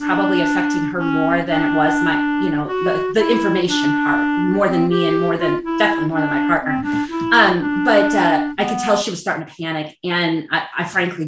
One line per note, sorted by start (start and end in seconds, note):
0.00 0.96 D4
0.96 1.44 C#4
1.47 2.65 D4
2.65 3.14 F#4
3.16 3.65 E4
3.66 4.63 D4
4.65 4.89 C4
4.89 5.37 G4
5.37 5.61 F4
5.61 6.10 E4
6.10 6.59 D4
6.60 6.82 C4
6.82 7.06 D4
7.08 7.57 E4
7.57 8.55 D4
8.55 9.02 B3